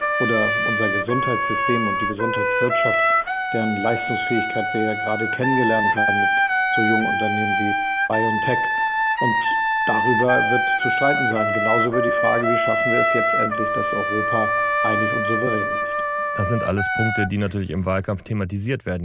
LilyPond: \new Staff \with { instrumentName = "trumpet" } { \time 4/4 \tempo 4 = 111 d''2 cis''2 | b'4 e''4 fis''2~ | fis''2 a''4 g''4 | fis''4 g''2 a''4~ |
a''4 ais''8 a''4. g''4 | fis''4 e''4 d''4 e''4~ | e''4 d''2.~ | d''2. fis''4 | }